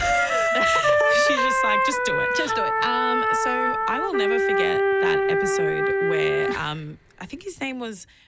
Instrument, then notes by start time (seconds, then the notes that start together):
trumpet
0.00 F5
0.29 E5
0.83 D5
1.37 C5
1.91 B4
2.48 A4
4.12 G4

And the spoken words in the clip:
She's just like, just do it. Just do it. Um, so I will never forget that episode where um, I think his name was